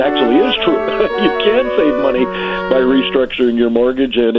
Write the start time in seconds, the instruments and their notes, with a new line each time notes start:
0.00 bassoon D4, clarinet F#4, oboe A4, flute F#5
0.30 clarinet G#4, oboe B4
0.54 bassoon A3, clarinet A4, oboe C#5, flute E5
0.78 clarinet G4
1.07 bassoon A#3, clarinet F#4, flute F#5
1.33 flute E5
1.62 bassoon B3, flute D5
1.86 oboe B4
2.15 bassoon F#3, oboe A#4, flute C#5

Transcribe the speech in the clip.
actually is true. you can save money by restructuring your mortgage, and